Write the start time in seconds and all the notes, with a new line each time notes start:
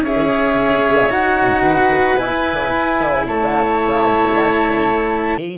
0.00 C#4 G#4 C#5 E5
1.10 D#4 F#4 F#5
1.62 B4
2.17 E4 G#5
3.26 A3 C#5 A5